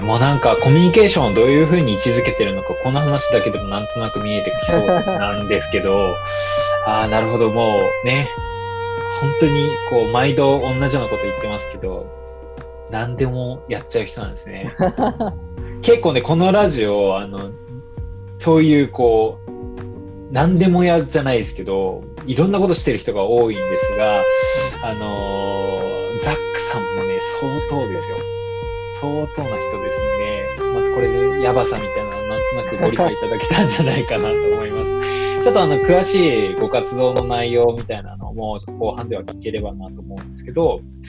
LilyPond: \new Staff \with { instrumentName = "violin" } { \time 4/4 \tempo 4 = 51 ais'4 c''4. d''8 dis''4~ | dis''4 d''4 c''4 ais'4~ | ais'4 c''4 ais'2~ | ais'1~ |
ais'1 | c''4 ais'2.~ | ais'4 c''4 g'4 c''4 | ais'4 gis'8 g'2~ g'8 | }